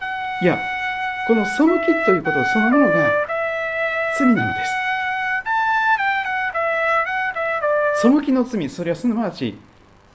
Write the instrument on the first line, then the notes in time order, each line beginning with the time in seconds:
trumpet
0.00 F#5
1.65 E5
2.24 F#5
2.71 D5
3.28 E5
4.35 F#5
5.44 A5
5.98 G5
6.24 F#5
6.53 E5
7.05 F#5
7.34 E5
7.61 D5